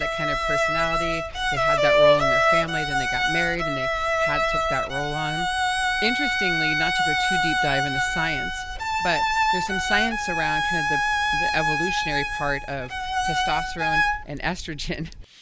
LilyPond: \new Staff \with { instrumentName = "violin" } { \time 4/4 \tempo 4 = 135 e''2. fis''8 e''8 | d''4 e''4 fis''2 | e''2. fis''4~ | fis''1~ |
fis''2.~ fis''8. a''16~ | a''4.~ a''16 fis''4 gis''4~ gis''16~ | gis''1~ | gis''4 fis''2 gis''4 | }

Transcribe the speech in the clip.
that kind of personality, they had that role in their family, then they got married and they had took that role on. Interestingly, not to go too deep dive in the science, but there's some science around kind of the the evolutionary part of testosterone and estrogen